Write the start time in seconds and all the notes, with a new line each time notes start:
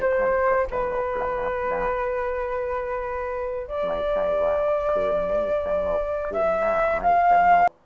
0.00 C5
0.70 B4
3.67 D5
6.32 E5
7.02 F5